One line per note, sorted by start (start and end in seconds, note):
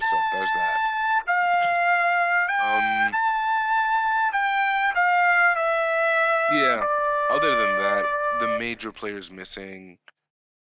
0.00 1.22 A5
1.27 2.48 F5
2.48 3.09 G5
3.12 4.32 A5
4.32 4.93 G5
4.95 5.55 F5
5.55 6.78 E5
6.80 8.64 D5